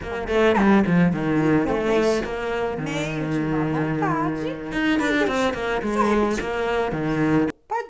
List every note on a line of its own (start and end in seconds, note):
0.02 0.28 A#3
0.28 0.56 A3
0.56 0.83 G3
0.86 1.12 F3
1.12 1.67 D#3
1.67 2.23 A3
2.24 2.77 A#3
2.77 4.71 D#3
4.71 4.99 D#4
4.99 5.27 D4
5.27 5.53 C4
5.53 5.81 A#3
5.82 6.37 G#3
6.40 6.92 A#3
6.92 7.47 D#3